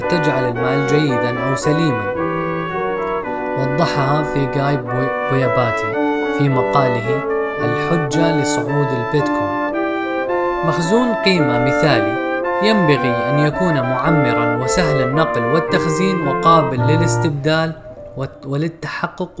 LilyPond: <<
  \new Staff \with { instrumentName = "trumpet" } { \time 4/4 \tempo 4 = 111 b'4 fis''4 d''4 b'4 | cis''2 b'2~ | b'4 d''4 e''4 fis''4 | e''4. d''4. fis''4 |
a''2 g''4 a''4~ | a''4 f''4 g''4 a''4 | g''4 a''8 g''8 f''4 e''4 | d''4 c''2 ais'4 | }
  \new Staff \with { instrumentName = "horn" } { \time 4/4 fis'2. b'4~ | b'4 ais'4 fis'2~ | fis'4 b'4. a'4. | b'4 a'2.~ |
a'4 d''4. c''4 d''8 | e''4 d''4. c''4. | d''4 e''4 d''4 c''4 | ais'2 a'4 f'4 | }
  \new Staff \with { instrumentName = "trombone" } { \time 4/4 d'4 cis'4 d'8 e'8 fis'4 | g'4 fis'8 e'8 d'2~ | d'4 fis'4 e'4 d'8 cis'8 | d'4 cis'4 fis'4 d'4 |
e'4 f'4 g'4 f'4 | e'4 a'4 g'4 f'4~ | f'4 e'4 a'4. g'8 | f'4 g'4 f'8 dis'8 d'4 | }
  \new Staff \with { instrumentName = "tuba" } { \time 4/4 b4 ais4 b8 cis'8 d'8 b8 | e4 fis4 b2~ | b2 cis'4 d'4 | g4 a4 d4 d'4 |
cis'4 d'4 e'4 f'4 | cis'4 d'4 e'4 f'4 | b4 cis'4 d'4 a4 | ais4 dis4 f4 ais,4 | }
>>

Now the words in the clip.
تجعل المال جيدا أو سليما وضحها في جاي بوياباتي في مقاله الحجة لصعود البيتكوين. مخزون قيمة مثالي ينبغي أن يكون معمرا وسهل النقل والتخزين وقابل للاستبدال وللتحقق